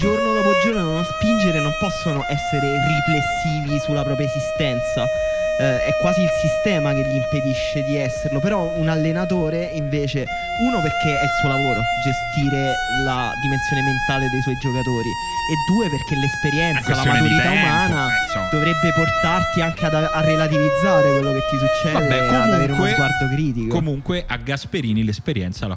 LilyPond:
\new Staff \with { instrumentName = "violin" } { \time 4/4 \tempo 4 = 82 cis''4 dis''2 f''4~ | f''4 dis''2.~ | dis''1~ | dis''2 f''2~ |
f''4 fis''4 gis''2 | ais''2 gis''4 fis''4 | gis''8 fis''8 e''2 dis''4 | cis''4 dis''4 e''4 fis''4 | }